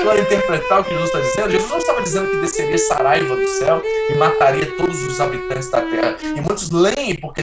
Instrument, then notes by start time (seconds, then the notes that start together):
violin
0.00 C5
0.59 B4
0.83 C5
1.46 A4
1.69 B4
2.10 G4
2.53 A4
2.97 G4
3.82 A4
4.46 G4
4.66 F#4
5.75 E4
6.20 D#4